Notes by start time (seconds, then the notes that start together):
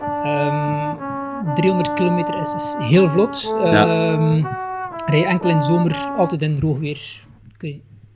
0.00 D4
0.97 C#4
1.45 D4
2.94 C#4
3.42 A3
4.43 F#4
4.91 E4
5.42 D4
5.88 C#4